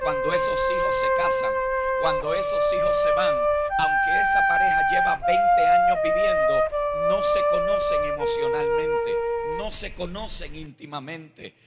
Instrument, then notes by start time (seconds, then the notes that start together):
flute
0.00 C5
2.24 D5
3.69 G5
5.21 F5
5.94 D#5
6.71 D5
8.18 A#4